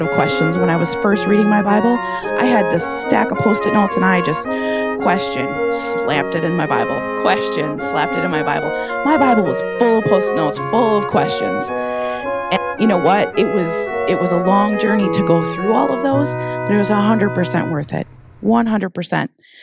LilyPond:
<<
  \new Staff \with { instrumentName = "trumpet" } { \time 4/4 \tempo 4 = 108 f''4 fis''4 gis''4 ais''4 | gis''4 fis''4 f''8 dis''8 cis''4 | dis''4 f''2 dis''4~ | dis''2 f''4 fis''4 |
f''4 dis''2 cis''4 | fis''4 gis''2 fis''4 | e''2 dis''4 cis''4~ | cis''4 b'2. | }
  \new Staff \with { instrumentName = "horn" } { \time 4/4 gis'4 ais'4 cis''2 | c''4 ais'4 gis'4 ais'4 | gis'2 ais'2 | gis'2. ais'8 c''8 |
cis''4. c''16 ais'16 c''4 gis'4 | cis''4 dis''4 cis''8 b'8 ais'4 | b'4 cis''4. b'4. | ais'4 fis'2. | }
  \new Staff \with { instrumentName = "trombone" } { \time 4/4 cis'2 gis'4 fis'8 f'8 | dis'4 cis'8 dis'8 f'2 | dis'4 cis'2. | c'2 cis'4. dis'8 |
f'4 ais'4 gis'8 fis'8 f'4 | fis'2 f'4 cis'4 | gis'4 fis'4. gis'16 a'16 gis'4 | fis'8 e'8 dis'2. | }
  \new Staff \with { instrumentName = "tuba" } { \time 4/4 cis'8 c'8 ais4 f4 fis4 | gis4 ais8 c'8 cis'4 ais4 | c'4 cis'4 ais4 fis4 | gis2 cis'8 c'8 ais4~ |
ais8 gis8 fis4 gis4 cis4 | ais4 b4 cis'4 fis4 | gis4 ais4 b4 e4 | fis4 b,2. | }
>>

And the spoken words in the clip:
of questions when I was first reading my Bible. I had this stack of post it notes and I just question, slapped it in my Bible, question, slapped it in my Bible. My Bible was full of post it notes, full of questions. And you know what? It was it was a long journey to go through all of those, but it was 100% worth it. 100%.